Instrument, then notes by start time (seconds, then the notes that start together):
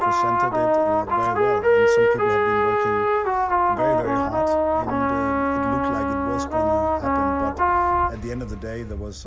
trombone
0.00 F4
0.51 D#4
1.10 F4
1.35 G#4
1.62 A#4
2.18 G#4
3.25 F#4
3.50 F4
3.77 D#4
4.05 C#4
4.31 D#4
4.89 C#4
6.50 D#4
7.01 C#4
7.58 F4